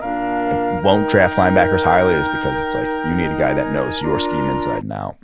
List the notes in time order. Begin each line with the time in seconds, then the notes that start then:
0.00 A#2 D4 A#4 F5
0.80 D#3 D#4 G5
3.19 D#4
3.60 G#5
4.00 D4 F4 A#5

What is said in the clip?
like won't draft linebackers highly is because it's like you need a guy that knows your scheme inside and out.